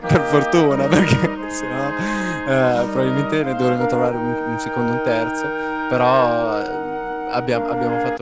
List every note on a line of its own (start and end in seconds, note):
0.00 0.68 D#3
0.00 0.68 A#3
0.00 0.68 G4
0.00 1.37 D#5
0.68 1.36 G3
0.68 3.75 D#4
0.68 1.37 A#4
1.37 2.73 G#3
1.37 2.76 G#4
1.37 2.73 C5
2.73 3.41 G3
2.73 3.44 A#4
2.73 3.40 D#5
3.40 3.75 G#3
3.40 3.78 C5
3.40 4.09 F5
3.75 4.12 A#3
3.75 4.10 D4
3.75 7.87 A#4
4.10 7.52 D#3
4.10 7.50 D#4
4.10 6.45 G5
6.45 7.47 F#5
7.50 8.17 A#3
7.50 8.17 D4
7.50 8.17 F5
7.87 8.17 G#4